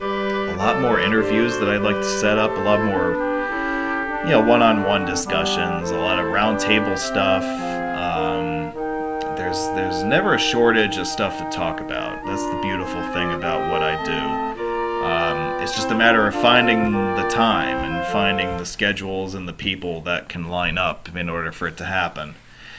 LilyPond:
<<
  \new Staff \with { instrumentName = "flute" } { \time 4/4 \tempo 4 = 103 d''1 | c''4 b'4 a'2~ | a'4 g'4 c''4 d''4 | e''4 f''2 g''4~ |
g''1~ | g''8 gis''8 ais''4 gis''4 g''4 | a''4 ais''4 g''2 | f''4 g''4.~ g''16 f''4~ f''16 | }
  \new Staff \with { instrumentName = "oboe" } { \time 4/4 b'4 a'8 b'8 c''4 b'4 | a'4. g'2~ g'8 | fis'4 d'4 a'4 g'4~ | g'4 gis'4 ais'2~ |
ais'1~ | ais'2 c''8 d''8 dis''4~ | dis''4 d''2 c''8 ais'8 | a'4 d''4 c''2 | }
  \new Staff \with { instrumentName = "clarinet" } { \time 4/4 g'4 a'4 g'8 fis'8 g'4~ | g'8 fis'16 e'16 d'4 e'4 d'4~ | d'8 c'8 b4 e'4 d'4 | c'2 d'4 dis'4~ |
dis'1~ | dis'4 f'4 dis'8 f'8 g'4 | c'4 f'2 e'4 | f'2 e'4 a'4 | }
  \new Staff \with { instrumentName = "bassoon" } { \time 4/4 g4 fis4 d4 g4 | a4 b4 cis'4 d'4 | d4 g4 a4 b4 | c'4 f4 ais4 dis4~ |
dis2. dis'4~ | dis'4 d'4 c'4. ais8 | a4 ais4 b4 c'8 cis'8 | d'8 c'8 ais4 c'4 f4 | }
>>